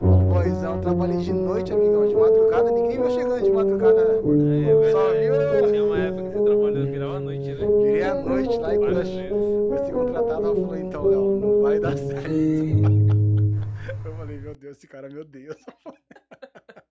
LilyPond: \new Staff \with { instrumentName = "tuba" } { \time 4/4 \tempo 4 = 142 fis,4 fis4 f4 fis4 | gis4 a4 ais4 b4 | g4 a4 d4 a4~ | a4 gis4 fis4 gis4 |
cis2 gis4 cis'8 c'8 | ais8 gis8 fis4 gis4 cis'8 b8 | ais8 gis8 fis4 g4 gis4 | cis4 dis4 gis,2 | }